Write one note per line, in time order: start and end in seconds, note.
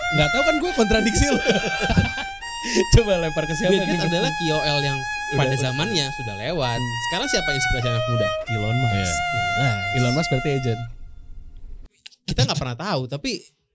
0.00 0.60 F5
0.64 2.41 G5
2.41 2.98 A#5
2.98 6.58 G#5
6.62 7.22 A#5
7.22 7.82 F#5
7.82 8.42 D#5
8.46 10.86 F5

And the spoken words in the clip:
Nggak tahu kan gue kontradiksi lu. Coba lempar ke siapa Bill nih? adalah KOL yang Udah- pada udah- zamannya sudah lewat. Hmm. Sekarang siapa inspirasi anak muda? Elon Musk. Iya. Ya jelas. Elon Musk berarti agent. Kita nggak pernah tahu, tapi